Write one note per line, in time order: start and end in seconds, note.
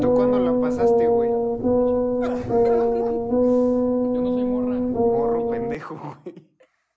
0.00 0.77 B3
0.77 1.59 A#3
1.62 2.44 B3
2.49 3.29 A#3
3.29 4.93 B3
4.94 5.75 A#3